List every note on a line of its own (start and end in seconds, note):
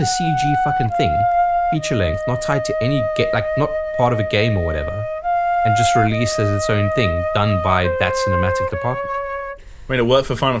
0.00 0.87 F#5
0.88 1.74 F5
1.74 5.22 D#5
5.22 6.09 F5
6.09 7.83 D#5
7.83 8.70 C5
8.71 9.58 C#5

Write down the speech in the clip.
a CG fucking thing, feature length, not tied to any get like not part of a game or whatever, and just release as its own thing, done by that cinematic department. I mean, it worked for Final